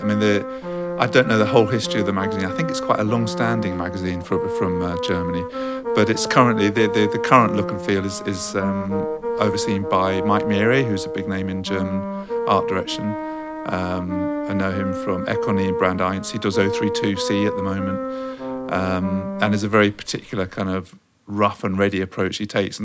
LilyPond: \new Staff \with { instrumentName = "bassoon" } { \time 4/4 \tempo 4 = 98 c'4 f4 c'4 f8 a8 | c'4 f2 ais4 | b4 c'8 ais8 a4 ais4 | f4 gis4 g8 dis8 ais4 |
dis2. g4 | ais4 dis'2 d'4 | c'4 ais4 gis4 ais4 | b4 c'4 c4 g4 | }